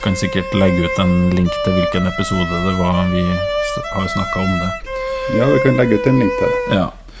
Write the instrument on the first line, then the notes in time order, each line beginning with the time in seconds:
violin
0.00 C5
1.45 D5
1.94 E5
2.92 D5
3.83 E5
4.85 C5
5.82 B4